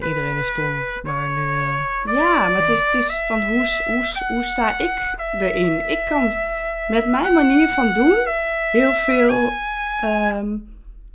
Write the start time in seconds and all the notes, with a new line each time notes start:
0.01 B4
1.05 C#5
2.06 D5
3.09 E5
4.14 F#5
5.18 E5
7.23 F#5
8.26 E5
9.28 G#5